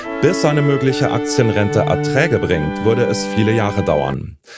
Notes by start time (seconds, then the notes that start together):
0.00 C#4 E4 A4 E5
0.85 D4 F#5
1.66 D3
2.48 G3 B4 G5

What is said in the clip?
bis eine mögliche Aktienrente Erträge bringt, würde es viele Jahre dauern.